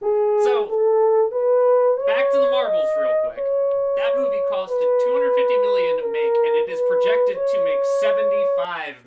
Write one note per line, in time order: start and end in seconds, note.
0.01 0.68 G#4
0.68 1.32 A4
1.32 1.97 B4
1.97 2.63 C#5
2.63 3.29 D#5
3.34 4.67 C#5
4.67 6.01 B4
6.01 6.67 A#4
6.68 7.34 B4
7.34 8.65 C#5